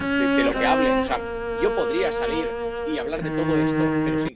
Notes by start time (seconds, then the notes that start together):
0.00 C#4
0.53 C4
1.07 A#3
3.21 D#3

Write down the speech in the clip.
de, lo que hablen. O sea, yo podría salir y hablar de todo esto, pero sin